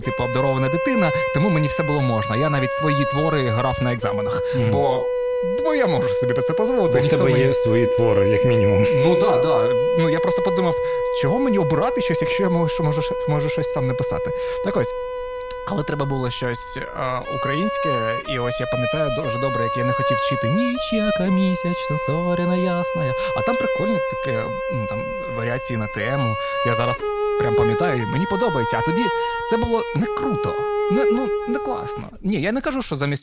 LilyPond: \new Staff \with { instrumentName = "violin" } { \time 4/4 \tempo 4 = 60 c''2 cis''2 | b'1~ | b'1~ | b'1~ |
b'4~ b'16 cis''4 dis''4 cis''8.~ | cis''8. dis''8 c''2~ c''8.~ | c''2 cis''4 gis'4 | ais'2 gis'2 | }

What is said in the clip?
типу, обдарована дитина, тому мені все було можна. Я навіть свої твори грав на екзаменах. Mm-hmm. бо Бо я можу собі це дозволити. Бо в тебе мені... є свої твори, як мінімум. Ну так, да, да. Ну я просто подумав, чого мені обирати щось, якщо я можу, можу, можу щось сам написати. Так ось. Але треба було щось а, українське, і ось я пам'ятаю дуже добре, як я не хотів вчити ніч, яка місячна, зоряна ясна. А там прикольне таке ну, там варіації на тему. Я зараз прям пам'ятаю, і мені подобається. А тоді це було не круто. Не, ну, не класно. Ні, я не кажу, що замість